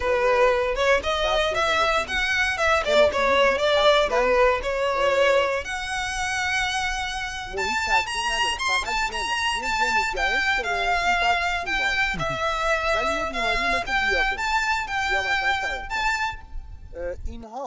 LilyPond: \new Staff \with { instrumentName = "violin" } { \time 4/4 \tempo 4 = 117 b'4. cis''8 dis''4 e''4 | fis''4 e''8 d''8 cis''4 d''4 | b'4 cis''2 fis''4~ | fis''2~ fis''8. a''4 ais''16~ |
ais''8. c'''8 a''8 ais''4 a''4 g''16~ | g''8. f''2 g''4 e''16~ | e''2 f''4 g''4 | a''4 g''2 a''4 | }